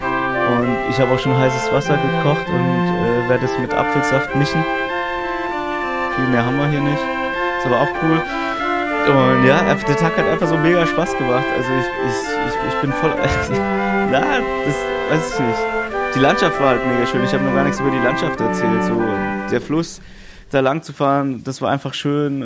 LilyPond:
<<
  \new Staff \with { instrumentName = "trumpet" } { \time 4/4 \tempo 4 = 98 c''8 d''8 e''4 f''4 g''4 | a''2 f''4 g''4 | a''2 g''2 | a''4 g''4 f''4 e''4~ |
e''4 d''4 g''4 a''4~ | a''4 g''8 f''8 e''8 f''8 e''4~ | e''4 f''4 g''4 e''4 | d''4 c''4 d''4 b'4 | }
  \new Staff \with { instrumentName = "oboe" } { \time 4/4 g'4 c''2.~ | c''2 d''4 c''4~ | c''4 d''2 c''4~ | c''4 d''8 e''4 d''4. |
cis''4 a'8 d''8 c''2 | f''8 e''8 d''8 c''8 b'4 c''4~ | c''2 d''4. c''8~ | c''8 b'8 g'4 a'4 g'4 | }
  \new Staff \with { instrumentName = "saxophone" } { \time 4/4 e'8 f'8 g'4 a'4 g'4 | f'4. g'8 a'4 g'4 | f'2. e'4 | f'4. e'8 f'8 a'8 ais'4 |
a'8 g'8 f'4 g'4 f'8 g'8 | a'4 d'4 g'2~ | g'4 a'4 g'2~ | g'8 f'8 e'4 d'2 | }
  \new Staff \with { instrumentName = "cello" } { \time 4/4 c4 c'8 b8 a4 e4 | f4 f'8 e'8 d'4 e'4 | f'8 e'8 d'8 c'8 ais4 c'4 | f'4 b8 cis'8 d'4 g4 |
a4 d'4 e'4 f'8 e'8 | d'8 c'8 b8 a8 g4 c'4 | b4 a4 b4 c'4 | g4 c4 fis4 g4 | }
>>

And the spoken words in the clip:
Und ich habe auch schon heißes Wasser gekocht und äh, werde es mit Apfelsaft mischen. Viel mehr haben wir hier nicht. Ist aber auch cool. Und ja, der Tag hat einfach so mega Spaß gemacht. Also ich, ich, ich, ich bin voll. Na, das weiß ich nicht die Landschaft war halt mega schön. Ich habe noch gar nichts über die Landschaft erzählt. So der Fluss da lang zu fahren, das war einfach schön.